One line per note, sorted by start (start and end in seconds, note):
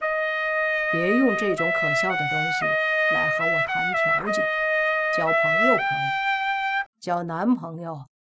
0.01 1.57 D#5
1.57 2.09 E5
2.10 2.61 F#5
2.61 3.39 D#5
3.39 3.66 E5
3.68 3.93 F#5
3.93 4.20 E5
4.26 5.26 D#5
5.26 5.78 E5
5.78 6.83 G5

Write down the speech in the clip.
别用这种可笑的东西来和我谈条件，交朋友可以，交男朋友，